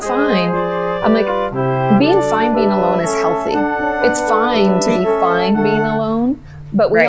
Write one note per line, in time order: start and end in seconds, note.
0.00 0.51 G#3
0.00 1.01 G#4
0.00 1.00 C5
0.00 0.50 D#5
0.51 1.01 F3
0.51 1.52 D5
1.00 1.51 G3
1.00 1.26 G4
1.00 1.50 B4
1.26 1.51 F4
1.51 1.99 C3
1.51 2.04 E4
1.51 2.00 G4
1.51 2.01 C5
1.99 2.49 F#3
1.99 3.01 D4
1.99 2.50 A4
1.99 2.51 D5
2.52 3.02 G3
2.52 3.02 B4
2.52 3.52 E5
3.01 3.51 A3
3.01 3.51 C#4
3.01 3.99 A4
3.51 3.76 D4
3.51 5.03 D4
3.51 4.51 F#5
3.79 4.04 C#4
3.99 4.99 B4
4.06 4.25 B3
4.25 4.50 A3
4.51 5.03 G3
4.51 5.51 E5
5.03 5.52 A3
5.03 5.52 C#4
5.03 6.03 A4
5.52 6.02 D3
5.52 6.02 A3
5.52 6.02 F#5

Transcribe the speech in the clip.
fine. I'm like, being fine being alone is healthy. It's fine to be fine being alone, but we Right.